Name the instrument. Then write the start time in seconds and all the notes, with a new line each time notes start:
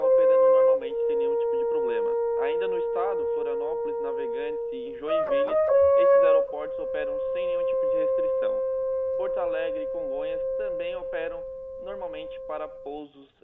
horn
0.00 C5
0.81 A#4
5.06 D#5
5.27 C#5
5.48 D#5
5.68 C#5
6.46 C5